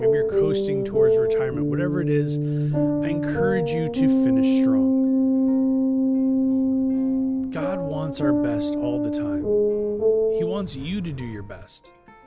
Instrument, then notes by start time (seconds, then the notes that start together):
tuba
0.00 A3
0.31 G3
0.92 A3
1.51 D3
2.73 D4
3.34 A#3
3.94 C4
7.57 C#4
8.19 D4
9.43 G#3
9.99 A3